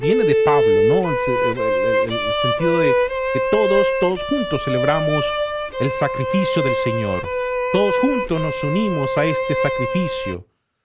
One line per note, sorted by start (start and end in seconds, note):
0.00 1.03 A4
1.03 1.55 B4
1.56 2.07 C5
2.10 2.59 D5
2.59 3.08 B4
3.08 4.11 C5
4.15 5.70 D5
5.72 7.24 C5
7.24 8.27 B4
8.33 10.34 C5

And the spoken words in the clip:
viene de Pablo, ¿no? El- el sentido de que todos, todos juntos celebramos el sacrificio del Señor. Todos juntos nos unimos a este sacrificio.